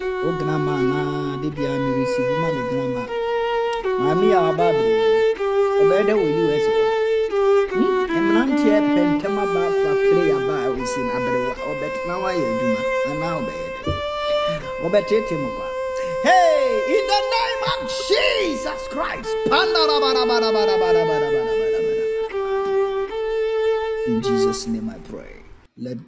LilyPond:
\new Staff \with { instrumentName = "violin" } { \time 4/4 \tempo 4 = 78 fis'2 b'2 | ais'4 fis'4 a'4 g'4 | a'4. g'8 fis'8 e'8 d'4 | g'2 b'4 c''4~ |
c''2 d''4 c''4~ | c''1~ | c''4 a'2.~ | a'4 g'4 a'4. g'8 | }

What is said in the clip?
O grandma na de bia mi receive ma me grandma. Maami a waba abere wɔ yi. Ɔbɛyɛ dɛ wɔ US hɔ. Hmm? mmeranteɛ pɛ ntɛm aba fa a aberewa ɔbɛtena hɔ ayɛ adwuma anaa ɔbɛyɛ dɛ ɔbɛtete mu kwa Hey, in the name of Jesus Christ. In Jesus' name I pray. Let